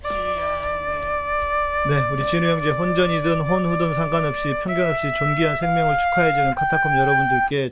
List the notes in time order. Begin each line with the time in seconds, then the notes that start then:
0.03 D5
4.67 E5
5.60 F5
6.55 G5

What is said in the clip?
네, 우리 진우 형제 혼전이든 혼후든 상관없이 편견 없이 존귀한 생명을 축하해주는 카타콤 여러분들께